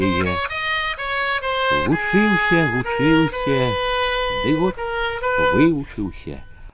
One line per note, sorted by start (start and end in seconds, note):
0.00 0.24 C5
0.24 0.48 C#5
0.49 0.96 D#5
0.97 1.41 C#5
1.41 1.88 C5
1.91 2.84 G#4
2.84 3.31 A#4
3.32 4.73 B4
4.77 5.21 A#4
5.21 5.68 B4